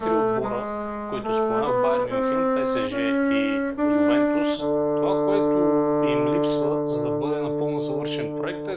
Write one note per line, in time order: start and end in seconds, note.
0.00 0.41 A3
0.42 1.23 G#3
1.23 1.64 A3
1.64 2.05 B3
2.09 2.90 C4
2.90 3.73 C#4
3.76 4.57 D4
4.57 8.74 D3